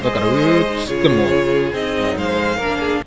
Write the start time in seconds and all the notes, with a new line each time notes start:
0.00 G#3 G#4 C5 D#5
0.68 D#4
0.86 C#3 F4 G#4 C#5
1.72 C4 D#4 D#5
2.16 G#3 C5 F5
2.56 A#3 D4 A#4
2.79 G#4